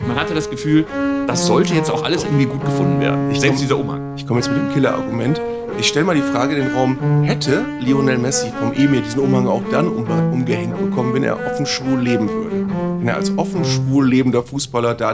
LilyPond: \new Staff \with { instrumentName = "double bass" } { \time 4/4 \tempo 4 = 137 gis2 cis'4 f4 | dis4 gis4 cis2~ | cis2 cis'4 c'4 | ais4 gis4 cis'4 d'4 |
d4 d'4 a4 b8 cis'8 | d'4 g4 a4 e4 | f8 g8 a4 b4 c'8 b8 | a8 g8 f4 g4 c4 | }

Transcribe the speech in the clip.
man hatte das Gefühl, das sollte jetzt auch alles irgendwie gut gefunden werden. Ich Selbst komm- dieser Umhang. Ich komme jetzt mit dem Killer-Argument. Ich stelle mal die Frage in den Raum, hätte Lionel Messi vom Emir diesen Umhang auch dann umgehängt bekommen, wenn er offen schwul leben würde? Wenn er als offen schwul lebender Fußballer da